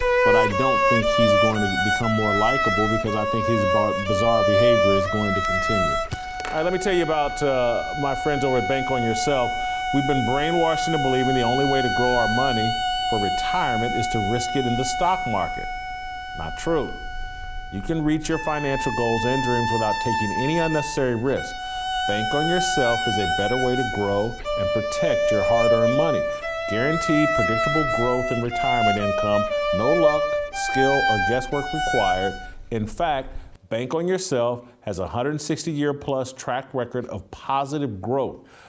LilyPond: \new Staff \with { instrumentName = "violin" } { \time 4/4 \tempo 4 = 59 b'8 cis''8 d''8 fis''8 e''4 cis''4 | d''4 e''4 fis''2~ | fis''1~ | fis''1~ |
fis''2 a''2~ | a''4 fis''2. | d''2 e''2 | f''8 dis''8 d''4 g''4 fis''4 | }